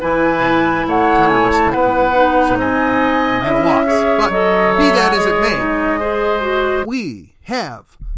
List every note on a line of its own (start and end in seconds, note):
0.00 0.86 E3
0.00 2.14 E4
0.00 0.86 B4
0.00 0.87 G#5
0.86 1.72 A3
0.86 1.71 C#5
0.86 1.28 F#5
1.28 1.49 G#5
1.52 1.71 A5
1.71 2.56 B3
1.71 2.57 B4
1.71 2.57 F#5
2.14 3.43 D#4
2.56 3.42 C4
2.56 3.86 D#5
2.56 3.42 G#5
3.42 4.28 C#4
3.42 3.86 E4
3.42 4.27 E5
3.86 4.29 G#4
3.86 5.99 C#5
4.29 5.14 F#3
4.29 5.15 A4
4.29 4.73 D#5
4.75 4.96 E5
4.96 5.14 F#5
5.14 6.86 G#3
5.14 5.56 G#4
5.14 6.86 D#5
5.56 5.99 D#4
5.99 6.40 G#4
5.99 6.85 C5
6.40 6.83 F#4